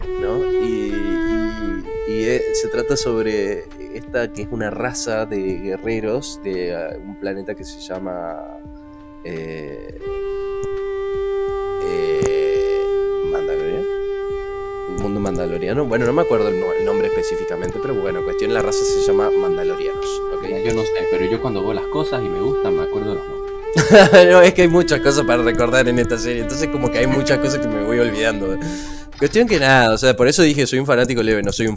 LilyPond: \new Staff \with { instrumentName = "viola" } { \time 4/4 \tempo 4 = 66 fis'4 e'4 a'2 | d'1~ | d'2. g'4~ | g'1~ |
g'4. a'2 g'8~ | g'2~ g'8 a'4 g'8~ | g'2 a'4 e'4~ | e'4 d'2. | }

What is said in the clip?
¿no? Y, eh, se trata sobre esta que es una raza de guerreros de uh, un planeta que se llama... Eh, eh, Mandalorian. Un mundo mandaloriano. Bueno, no me acuerdo el, nombre específicamente, pero bueno, cuestión la raza se llama Mandalorianos. ¿okay? Yo no sé, pero yo cuando veo las cosas y me gustan, me acuerdo de los nombres. no, es que hay muchas cosas para recordar en esta serie, entonces como que hay muchas cosas que me voy olvidando. Cuestión que nada, o sea, por eso dije soy un fanático leve, no soy un